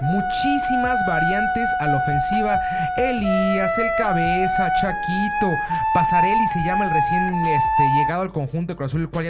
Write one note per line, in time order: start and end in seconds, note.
0.00 3.22 F#5
3.22 4.04 E5
4.04 4.85 F#5
4.86 5.67 G#5
5.68 6.49 A5
6.49 7.30 G#5
7.30 8.10 A5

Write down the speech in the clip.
Muchísimas variantes a la ofensiva. Elías, el cabeza, Chaquito, Pasarelli se llama el recién este, llegado al conjunto de Cruz Azul, el cual ya